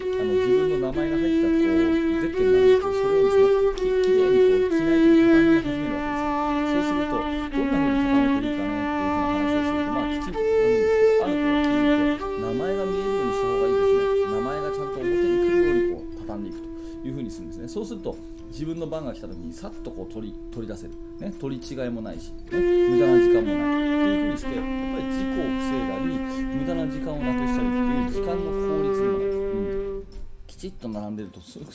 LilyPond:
\new Staff \with { instrumentName = "viola" } { \time 4/4 \tempo 4 = 64 fis'4 e'4. fis'8 g'4 | fis'4 e'4 d'2 | cis'4 d'2 a'4 | d'4 g'2. |
f'4 e'2.~ | e'1 | f'4 d'4 c'2~ | c'4 b4 g2 | }